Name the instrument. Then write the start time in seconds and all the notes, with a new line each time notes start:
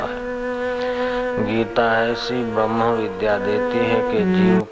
cello
0.00 B3
1.55 A#3
3.29 B3
4.17 F#3